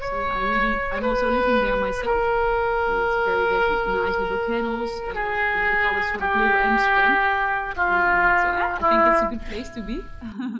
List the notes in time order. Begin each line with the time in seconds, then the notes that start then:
0.00 C#5
1.02 B4
2.05 A#4
5.14 G#4
6.19 G4
7.76 F4
8.80 E4